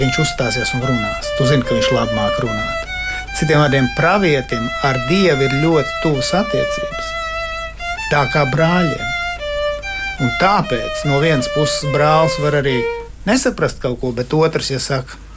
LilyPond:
\new Staff \with { instrumentName = "violin" } { \time 4/4 \tempo 4 = 147 f''4 g''4 e''4 d''4 | c''4 d''4 e''4 fis''4 | g''2. e''4~ | e''4 f''4 e''4 d''4~ |
d''4 e''2 f''8 a''8 | g''4 e''4 f''4 d''4 | g''4 f''4 dis''4 f''8 dis''8 | d''4 c''2 ais'4 | }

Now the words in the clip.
Viņš uzstāsies un runās. Tu zini, ka viņš labi māk runāt. Citiem vārdiem, pravietim ar dievu ir ļoti tuvas attiecības. Tā kā brāļiem. Un tāpēc no vienas puses brālis var arī nesaprast kaut ko, bet otrs, ja saka,